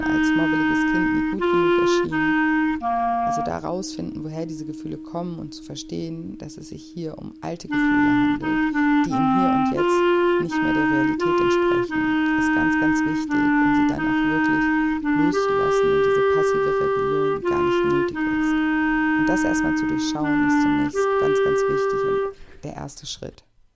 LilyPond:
\new Staff \with { instrumentName = "clarinet" } { \time 4/4 \tempo 4 = 86 dis'2 f'4 dis'4 | ais4 dis'2.~ | dis'2. d'4 | dis'8 d'8 c'4 f'4 dis'4 |
f'4 dis'2 d'4 | dis'4. d'8 g'2~ | g'4 f'4 dis'2~ | dis'4 d'4 g'2 | }